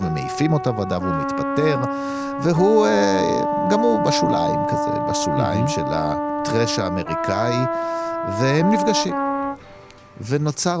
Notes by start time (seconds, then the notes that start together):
0.00 F#4
0.99 C#4
2.56 D4
7.05 E4
8.58 D4
9.07 C#4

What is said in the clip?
ומעיפים אותה ועדה והוא מתפטר, והוא, גם הוא בשוליים כזה, בשוליים של הטרש האמריקאי, והם נפגשים. ונוצר